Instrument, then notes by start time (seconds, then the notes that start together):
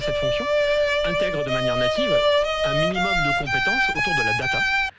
violin
0.00 D5
1.47 D#5
1.96 D5
2.44 D#5
2.94 F5
3.46 G5
3.95 G#5
4.41 G5